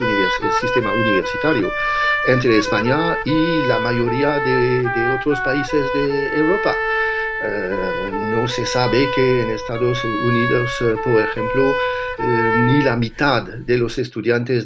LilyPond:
\new Staff \with { instrumentName = "oboe" } { \time 4/4 \tempo 4 = 148 b'4 a'8 b'8 c''4 b'4 | d''2 cis''8 b'8 a'4 | b'2 a'2 | g'4 fis'4 b'4 a'4~ |
a'2. b'4 | a'4 b'2. | cis''2. a'4 | b'2 a'2 | }